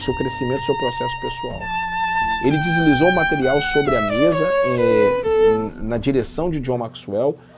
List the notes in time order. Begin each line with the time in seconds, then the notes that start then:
0.00 A#5
1.60 A5
2.50 G5
3.41 F#5
3.86 E5
4.09 D5
4.32 C#5
4.77 B4
5.22 A4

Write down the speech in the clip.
seu crescimento, o seu processo pessoal. Ele deslizou o material sobre a mesa é, na direção de John Maxwell